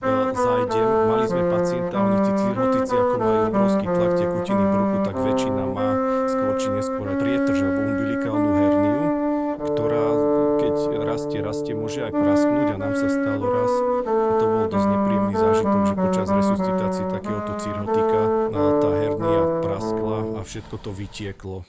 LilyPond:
\new Staff \with { instrumentName = "bassoon" } { \time 4/4 \tempo 4 = 94 c'8 b8 a4 f4 g4 | c'8 b8 a8 g8 f4 g4 | c4 c'2 cis'4~ | cis'4 d'2 d4~ |
d2. d'4 | cis'4 b4 a4 g4 | a8 g8 fis8 g8 fis4 gis4 | a4 d4 e4 a,4 | }